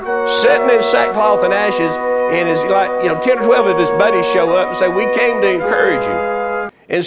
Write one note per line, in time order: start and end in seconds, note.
0.00 1.14 A#3
0.00 5.56 F#4
0.00 1.15 C#5
0.00 0.57 F#5
0.57 1.13 E5
1.14 3.37 B3
1.14 3.36 B4
1.14 3.35 D#5
3.35 4.47 A#3
3.35 4.46 C#5
3.35 4.43 C#5
4.43 5.58 B3
4.43 6.66 B4
4.43 5.57 D#5
5.59 6.69 G#3
5.59 6.69 G#4
5.59 6.69 F5